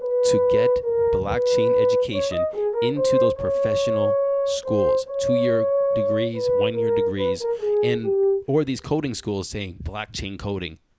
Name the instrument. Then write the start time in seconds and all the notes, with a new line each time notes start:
horn
0.00 B4
0.83 A#4
1.25 B4
2.11 C#5
2.31 D#5
2.53 G#4
2.73 A#4
2.96 C5
3.35 C#5
4.63 C5
5.06 C#5
6.33 B4
6.73 A#4
7.16 B4
7.40 A#4
7.59 G#4
8.03 G4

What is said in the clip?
to get blockchain education into those professional schools, two year degrees, one year degrees, and or these coding schools saying blockchain coding